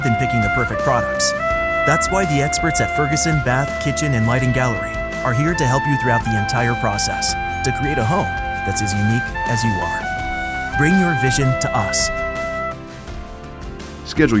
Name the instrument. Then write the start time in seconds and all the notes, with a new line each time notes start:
trumpet
0.00 F5
0.72 D5
1.39 E5
2.08 F5
3.49 E5
5.53 A5
6.24 G5
9.33 A5
10.02 F#5
10.71 G5
11.40 E5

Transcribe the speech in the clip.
than picking the perfect products. That's why the experts at Ferguson Bath, Kitchen, and Lighting Gallery are here to help you throughout the entire process to create a home that's as unique as you are. Bring your vision to us. Schedule